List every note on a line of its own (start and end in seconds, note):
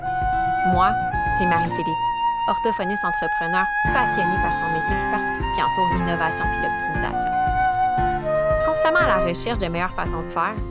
0.00 1.11 F#5
1.11 1.66 G#5
1.69 2.79 A#5
2.79 5.41 G#5
5.41 5.96 A#5
5.98 7.09 G#5
7.10 8.21 F#5
8.21 9.32 D#5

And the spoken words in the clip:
Moi, c'est Marie-Philippe, orthophoniste entrepreneur passionnée par son métier et par tout ce qui entoure l'innovation puis l'optimisation. Constamment à la recherche de meilleures façons de faire,